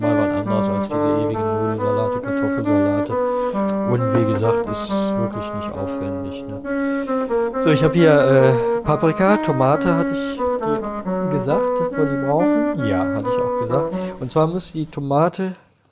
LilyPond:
\new Staff \with { instrumentName = "bassoon" } { \time 4/4 \tempo 4 = 136 d'4 g4 d4 a4 | b4 cis'4 d'4 b4 | g4 c'4 ais8 gis8 g4 | gis4 cis2 cis'4 |
c'8 ais8 c'4 cis'8 c'8 ais4 | gis4 dis'4 cis'4. b8 | a8 gis8 fis4 b4 cis'4 | d'4 cis'4 b4 e8 fis8 | }